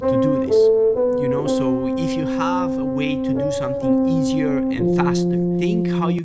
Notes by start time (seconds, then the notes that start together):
0.01 C4
0.48 A3
0.95 B3
1.44 C4
3.35 C#4
3.80 C4
4.79 F3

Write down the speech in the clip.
to do this you know so if you have a way to do something easier and faster think how you